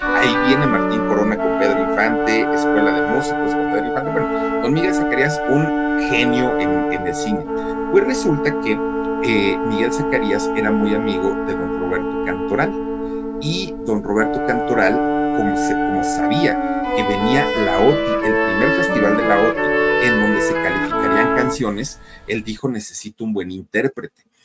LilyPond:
<<
  \new Staff \with { instrumentName = "flute" } { \time 4/4 \tempo 4 = 89 d''2 e''4 fis''4~ | fis''2 e''4 fis''4~ | fis''2. e''4~ | e''1~ |
e''1~ | e''4 fis''2.~ | fis''2 e''8 d''8 cis''4 | d''4 cis''8 b'4. a'4 | }
  \new Staff \with { instrumentName = "oboe" } { \time 4/4 fis'8 g'8 a'2.~ | a'1~ | a'1~ | a'1~ |
a'1~ | a'1~ | a'4 b'2 a'4~ | a'8 gis'8 a'4. gis'8 e'4 | }
  \new Staff \with { instrumentName = "clarinet" } { \time 4/4 d'2 cis'4 d'4~ | d'2 cis'4 d'4~ | d'2. cis'4~ | cis'1~ |
cis'1~ | cis'4 d'2.~ | d'2 e'2 | d'8 e'8 fis'4 e'8. d'16 cis'4 | }
  \new Staff \with { instrumentName = "bassoon" } { \time 4/4 b4 fis4 a4 d4~ | d2 a4 d'4~ | d'4 d2 a4~ | a1~ |
a1~ | a4 d2. | d'8 cis'8 b8 a8 gis4 a8 cis'8 | fis8 e8 d4 e4 a,4 | }
>>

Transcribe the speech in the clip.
Ahí viene Martín Corona con Pedro Infante, Escuela de Músicos con Pedro Infante. Bueno, don Miguel Zacarías, un genio en, el cine. Pues resulta que eh, Miguel Zacarías era muy amigo de don Roberto Cantoral. Y don Roberto Cantoral, como, como sabía que venía la OTI, el primer festival de la OTI, en donde se calificarían canciones, él dijo, necesito un buen intérprete,